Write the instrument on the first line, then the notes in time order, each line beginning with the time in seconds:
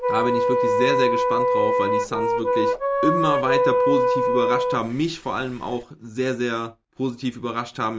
saxophone
0.00 B4
2.10 A#4
2.41 B4
2.77 C#5
3.43 B4